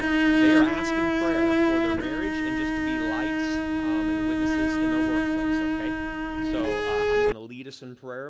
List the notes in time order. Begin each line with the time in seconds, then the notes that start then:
0.00 D#4
0.65 E4
2.01 D#4
6.64 G#4